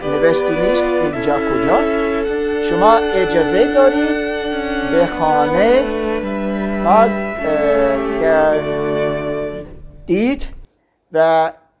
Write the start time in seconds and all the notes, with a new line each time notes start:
0.00 B3 G4 B4 D5
0.57 F4
1.12 C#4 E4 A4 E5
2.23 D4 F#5
4.51 C#4
5.10 B3 B4
5.66 A3
6.21 G3 E5
7.37 A3 C#4 A4
7.93 G4
8.47 D3 A3 F#4 D5